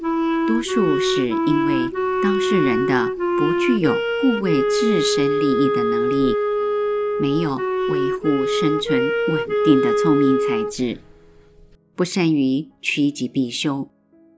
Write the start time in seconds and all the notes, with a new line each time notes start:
0.00 E4
0.64 F#4
1.27 E4
1.91 F#4
3.16 F4
3.80 A#4
4.43 G#4
7.54 F#4
8.21 G#4
8.84 A#4
9.47 G#4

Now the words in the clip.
多数是因为当事人的不具有护卫自身利益的能力，没有维护生存稳定的聪明才智，不善于趋吉避凶，